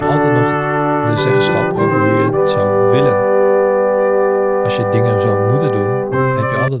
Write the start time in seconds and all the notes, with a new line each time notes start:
0.00 D3 D4 F#4 A4
1.16 G3 G4 B4
1.46 F3
1.76 E3 G3 C5
1.88 D#3 C4
2.32 G3 B3 D5
6.11 C3 C4 C5
6.41 D5